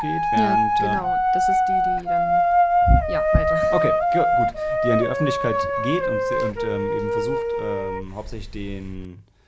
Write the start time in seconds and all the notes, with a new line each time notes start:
0.00 G#5
1.01 F#5
2.05 F5
3.01 D#5
4.00 F5
4.54 D#5
5.01 C#5
6.01 C5
6.55 A#4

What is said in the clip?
geht, während. ja, genau, das ist die, die dann. Ja, weiter. Okay, gut. Die an die Öffentlichkeit geht und, und ähm, eben versucht, ähm, hauptsächlich den